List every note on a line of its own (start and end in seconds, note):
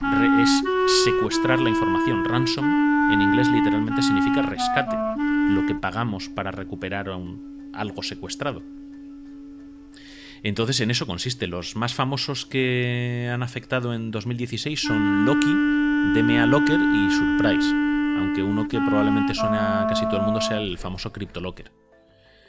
0.01 0.62 C#4
0.62 1.27 F#4
1.29 2.58 E4
2.58 3.87 D4
3.87 4.51 C#4
4.55 4.85 B3
4.85 5.15 A3
5.15 5.79 D4
5.79 14.82 C#4
14.82 18.69 D4
18.70 19.35 C#4
19.36 20.65 A3